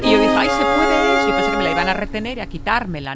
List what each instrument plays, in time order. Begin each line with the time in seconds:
0.00 tuba C4, saxophone D#4, viola G#4, violin D#5
0.41 tuba C#4, saxophone C#4, violin F5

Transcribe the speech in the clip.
y yo dije, ay, ¿se puede? es?". Yo pensé que me la iban a retener y a quitármela,